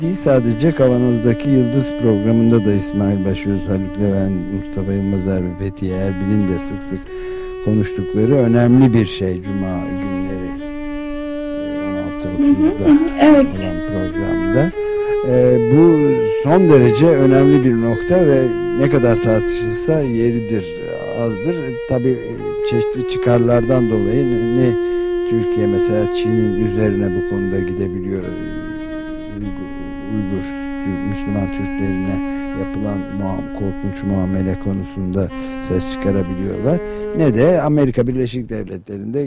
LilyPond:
\new Staff \with { instrumentName = "viola" } { \time 4/4 \tempo 4 = 51 d'1~ | d'4 cis'4 fis'2 | cis'4 d'2 cis'8 dis'8 | e'8 gis'8 a'4 gis'8 fis'8 f'4~ |
f'4 ais'2 gis'8 fis'8 | f'1 | dis'4 cis'2.~ | cis'2 c'4 gis4 | }